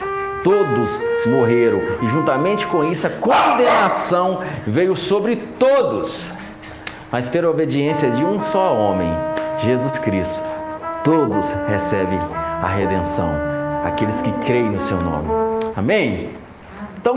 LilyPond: \new Staff \with { instrumentName = "trombone" } { \time 4/4 \tempo 4 = 122 g'4 gis'4 ais'2 | f'2 dis'2~ | dis'1~ | dis'1 |
d'4 dis'2.~ | dis'2 e'4 d'4~ | d'4 e'4 d'2~ | d'2 cis'4 a4 | }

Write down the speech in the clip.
Todos morreram. E juntamente com isso, a condenação veio sobre todos. Mas pela obediência de um só homem, Jesus Cristo, todos recebem a redenção. Aqueles que creem no seu nome. Amém? Então,